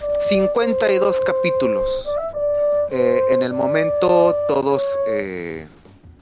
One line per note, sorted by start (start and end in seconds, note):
0.00 0.58 D5
0.59 2.05 C5
2.05 2.17 D5
2.17 2.31 E5
2.33 2.90 D5
2.90 3.48 C5
3.49 4.64 D5
4.64 5.22 C#5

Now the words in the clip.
52 capítulos. Eh, en el momento todos eh,